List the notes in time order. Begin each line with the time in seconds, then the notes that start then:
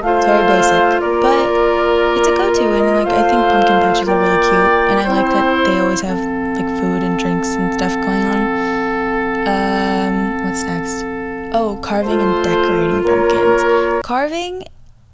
0.00 A3 F4 C5 F5
1.00 A#3 A#4 D5
2.53 D#5
3.03 A3 C5 F5
4.04 A#3 D5 G5
5.03 C4 E4 C5
5.56 F5
6.03 F3 C4 A4
12.00 A3 C5
12.06 F4
13.02 A#3 A#4 C#5